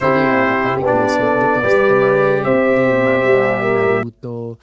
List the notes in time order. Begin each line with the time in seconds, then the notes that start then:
0.00 C4 E4 G4 C5
0.81 B3 D4 D5
1.19 A4
1.62 G3 G4 B4
2.44 C4 C5 E5
3.24 G3
3.61 A#4